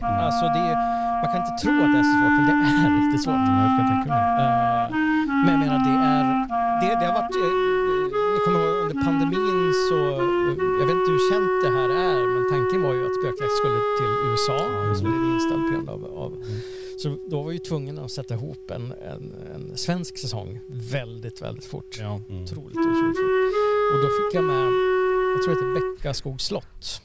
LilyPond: \new Staff \with { instrumentName = "clarinet" } { \time 4/4 \tempo 4 = 74 ais2 d'2 | c'4 ais4 dis'8 cis'8 c'4 | ais4 fis'4 gis'4 cis'8 fis'8~ | fis'8 f'8 fis'2.~ |
fis'8 gis'2 e'4 fis'8~ | fis'1~ | fis'1 | e'8 fis'8 gis'4 fis'2 | }